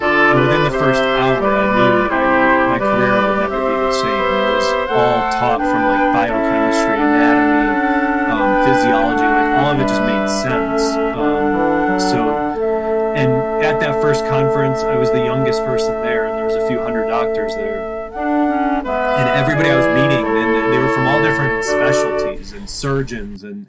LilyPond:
<<
  \new Staff \with { instrumentName = "flute" } { \time 4/4 \tempo 4 = 86 d''4 e''4 d''4 c''4 | d''4 e''2 fis''4 | g''4 e''4 fis''2 | g''4 fis''4 e''2 |
fis''2 e''2~ | e''1~ | e''2 fis''4 e''4 | d''4 cis''2 d''4 | }
  \new Staff \with { instrumentName = "oboe" } { \time 4/4 a'8 b'8 c''4 b'4 g'4 | b'4 c''2. | b'4 a'2. | b'4 fis'4 b'4 a'4~ |
a'1~ | a'1~ | a'2. b'4 | gis'4 a'2. | }
  \new Staff \with { instrumentName = "clarinet" } { \time 4/4 f'4 g'4. f'8 e'4 | g'2. a'4 | d'4 e'4 d'2~ | d'2. cis'4 |
d'2 cis'2~ | cis'1~ | cis'2 d'8 cis'8 b4 | e'2. fis'4 | }
  \new Staff \with { instrumentName = "bassoon" } { \time 4/4 d4 c4 g4 c4 | g4 c'4 b4 a4 | b4 cis'4 d'4 cis'4 | b4 a4 g4 a4 |
d8 e8 fis8 d8 a2~ | a1~ | a2 d'4 gis4 | e4 a4 a,4 d4 | }
>>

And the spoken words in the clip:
And within the first hour, I knew that I like my career would never be the same. It was all taught from like biochemistry, anatomy, um, physiology, like all of it just made sense. Um, so, and at that first conference, I was the youngest person there, and there was a few hundred doctors there and everybody I was meeting, and they were from all different specialties and surgeons and,